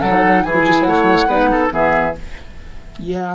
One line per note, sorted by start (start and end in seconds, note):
0.00 0.43 F#3
0.00 0.42 A4
0.00 0.43 F#5
0.06 0.46 D#4
0.43 0.85 E3
0.43 1.28 E4
0.43 0.87 G#4
0.43 0.82 G#5
0.82 1.26 A3
0.82 1.27 C#5
0.82 1.67 F#5
1.26 1.69 B3
1.26 1.69 D#4
1.26 1.48 B4
1.51 1.72 A4
1.69 2.14 E3
1.69 2.12 B3
1.69 2.15 G#4
1.69 2.15 E5